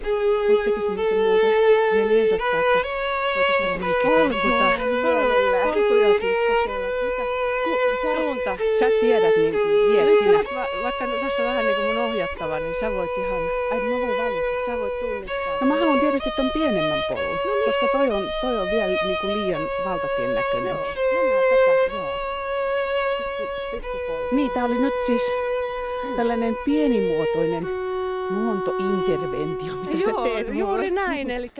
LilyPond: \new Staff \with { instrumentName = "violin" } { \time 4/4 \tempo 4 = 63 gis'4 a'4. b'8 cis''4 | b'8 cis''8 b'4 gis'8 ais'8 b'4~ | b'4 a'4 gis'4 cis''4~ | cis''4 b'2. |
cis''4 dis''4 cis''4 dis''4~ | dis''8 cis''4. c''4 cis''4~ | cis''4 b'2. | ais'4 fis'2. | }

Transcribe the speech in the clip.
mun tekisi muuten, muuten mieli ehdottaa, että voitaisiin näitä Oikeeta, polkuta, joo, mielellään. polkujakin kokeilla, että mikä Ku, sä, suunta. sä tiedät, niin vie No, sinä. sä oot va- vaikka tässä vähän niin kuin mun ohjattava, niin sä voit ihan, Ai, mä voin valita. sä voit tunnistaa. No mä haluan tietysti ton pienemmän polun, No niin. koska toi on, toi on vielä niin kuin liian valtatien näköinen. Joo, mennään tätä Joo. pikku, pikkupolkua. Niin, tämä oli nyt siis tällainen pienimuotoinen luontointerventio, mitä Joo, sä teet mulle. juuri näin. Eli